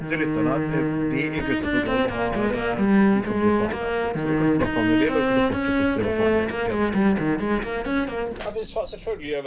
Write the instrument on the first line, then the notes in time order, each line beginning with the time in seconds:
cello
0.00 D#3
1.40 D#4
1.63 D4
1.86 C4
2.09 A#3
2.35 G#3
2.53 A#3
2.77 G3
3.24 G#3
3.72 A#3
4.14 D#3
4.64 D#4
5.08 C4
5.52 C#4
6.03 A3
6.50 A#3
6.70 G#3
6.94 G3
7.19 D#3
7.39 G#3
7.62 A#3
7.85 C#4
8.08 A#3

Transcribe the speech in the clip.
til lytterne. at eh, Vi i Gutta på gulvet har eh, vi kommer til å gi faen i alt mulig. Så vi kommer til å si hva faen vi vil, og vi kommer til å fortsette å spre hva faen vi ønsker. Ja, selvfølgelig gjør